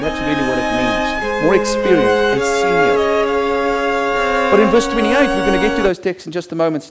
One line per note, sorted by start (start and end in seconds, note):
0.00 1.19 C4
0.00 1.18 D#4
0.00 1.20 D#5
0.00 1.76 G#5
1.18 2.36 G#3
1.18 4.71 G#4
1.18 2.37 C5
1.82 2.39 F#5
2.36 4.13 C#4
2.36 5.89 C#5
2.36 2.96 F5
2.96 3.25 D#5
3.26 4.74 F5
4.16 4.75 C4
4.73 5.89 A#3
4.73 5.89 C#4
4.73 5.89 F#5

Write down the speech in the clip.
That's really what it means. More experienced, a senior. But in verse 28, we're going to get to those texts in just a moment's